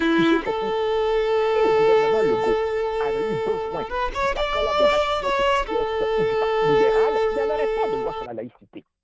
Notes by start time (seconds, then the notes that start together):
0.00 E4
0.45 A4
3.89 B4
4.13 C#5
4.36 D5
5.22 C#5
5.66 A4